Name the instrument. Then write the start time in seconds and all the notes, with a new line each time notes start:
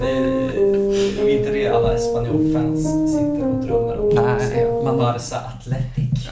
tuba
0.00 C4
0.54 G3
1.16 G#3
1.69 A#3
2.29 D#3
2.84 D#4
3.12 D4
3.39 C4
3.69 A#3
3.96 G#3
4.53 A#3